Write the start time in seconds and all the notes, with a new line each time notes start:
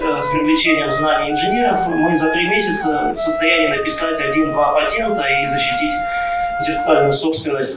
0.00 B4
0.64 D#5
1.27 F#5
1.88 G#5
2.80 F#5
3.15 E5
3.74 D#5
5.01 F5